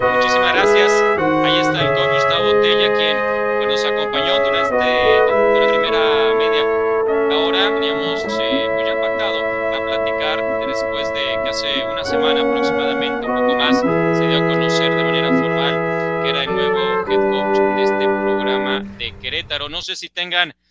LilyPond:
<<
  \new Staff \with { instrumentName = "trumpet" } { \time 4/4 \tempo 4 = 102 dis''4 e''4 fis''4 e''4 | dis''2. e''4 | dis''4 e''4 cis''2 | e''1~ |
e''1~ | e''8 fis''2 dis''4 e''8~ | e''1 | d''8 c''8 b'2. | }
  \new Staff \with { instrumentName = "horn" } { \time 4/4 b'2 c''4 cis''4 | c''2. cis''4 | b'2 a'2~ | a'2 cis''2~ |
cis''1~ | cis''2~ cis''8 b'4.~ | b'1 | a'4 g'2. | }
  \new Staff \with { instrumentName = "trombone" } { \time 4/4 fis'4 gis'4 fis'4 gis'4~ | gis'1 | fis'4 e'2. | cis'2 e'2~ |
e'1~ | e'8 cis'2 fis'4 gis'8~ | gis'1 | a'4 d'2. | }
  \new Staff \with { instrumentName = "tuba" } { \time 4/4 b4 gis4 dis4 cis4 | gis2. cis'4 | b8 a8 gis4 a2~ | a1~ |
a1~ | a8 ais2 b4 e8~ | e1 | fis4 g2. | }
>>